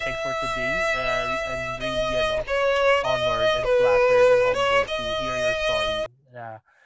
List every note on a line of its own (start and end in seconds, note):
0.00 1.79 E5
1.79 2.40 D#5
2.47 3.04 C#5
3.04 3.64 D#5
3.64 4.53 B4
4.53 4.84 C#5
4.87 6.06 D#5